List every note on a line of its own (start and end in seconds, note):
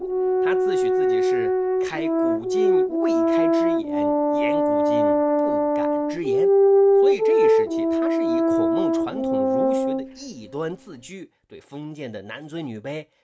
0.00 1.92 F#4
1.93 2.41 E4
2.42 2.88 F#4
2.88 3.82 E4
3.82 6.22 D4
6.23 7.18 G4
7.18 7.66 A4
7.66 9.10 E4
9.10 10.06 C4